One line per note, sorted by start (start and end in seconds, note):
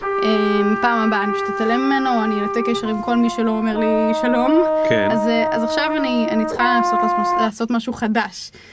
0.02 2.83 G4
2.83 3.74 F4
3.74 6.55 D#4
6.58 7.50 F4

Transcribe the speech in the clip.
אה, פעם הבאה אני פשוט אתעלם ממנו, אני אנתק קשר עם כל מי שלא אומר לי שלום, כן. אז, אה, אז עכשיו אני, אני צריכה לעשות, לעשות, משהו חדש.